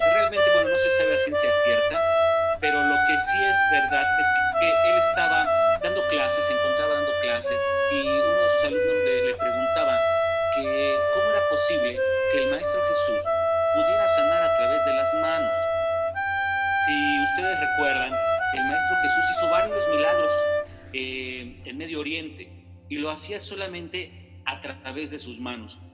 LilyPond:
\new Staff \with { instrumentName = "clarinet" } { \time 4/4 \tempo 4 = 93 e''8 d''8 c''4 d''4 e''4 | fis''4 g''4 fis''4 e''4 | fis''8 e''8 d''2~ d''8 cis''8~ | cis''8 d''4 b'4 e''4.~ |
e''8 d''2 c''4 d''8~ | d''8 e''2.~ e''8~ | e''4 g''2 fis''4 | e''8 fis''16 g''16 fis''4 e''8 d''4. | }